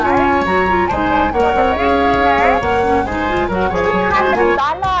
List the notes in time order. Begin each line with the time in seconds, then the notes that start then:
0.00 C#4 F4 C#5 G#5
0.45 F#3 F#4 A#5
0.68 F4
0.89 G#3 D#4 C5 G#5
1.32 A#3 A#4 C#5 F#5
1.55 C4
1.75 C#4 G#4 F5
2.41 C4
2.60 A#3 A#4 F#5
2.82 C#4
3.05 G#3 D#4 C5 G#5
3.28 F4
3.48 F#3 F#4 A#4 F#5
3.69 F3 G#4 C#5 G#5
3.92 F#3
4.13 G#3 F#4 C5
4.34 A#3 F4 C#5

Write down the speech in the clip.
and then for the third winner $800